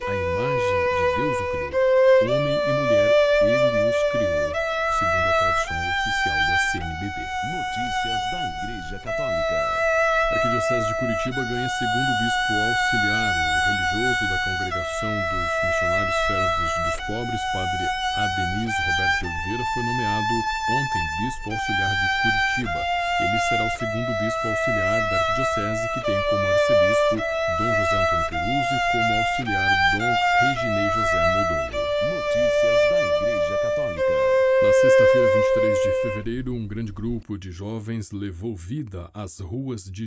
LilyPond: \new Staff \with { instrumentName = "violin" } { \time 4/4 \tempo 4 = 53 b'4. c''8 d''2 | e''4 g''4 fis''2 | e''2 fis''2~ | fis''4 e''2 fis''4~ |
fis''8 g''8 a''2 g''4 | f''4 e''2 d''4 | e''4 f''4 g''8 f''8 e''4 | d''2 c''2 | }